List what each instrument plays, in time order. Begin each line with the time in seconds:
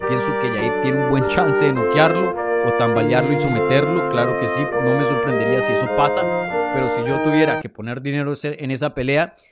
0.00 tuba G3, trombone G4, horn A#4, trumpet D5
0.58 tuba F#3, trombone D4, horn A4
1.16 tuba G3, horn G4, trumpet A#4
1.74 tuba A3, trombone C4, horn F4, trumpet C5
2.33 trombone A#3, tuba A#3, trumpet D5
2.95 tuba D3, trumpet F5
3.52 tuba A3, trombone C4
4.14 trumpet D#5
4.70 tuba A#3, trombone A#3, trumpet D5
5.29 tuba G3, horn G4, trumpet D#5
5.59 trombone D#4
5.86 tuba G#3, horn C5, trumpet F5
6.20 tuba F3
6.47 tuba A#3, trombone D4, horn A#4
7.04 tuba D#3, trombone D#4, trumpet G5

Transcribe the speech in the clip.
Pienso que Jair tiene un buen chance de noquearlo o tambalearlo y someterlo, claro que sí, no me sorprendería si eso pasa, pero si yo tuviera que poner dinero en esa pelea,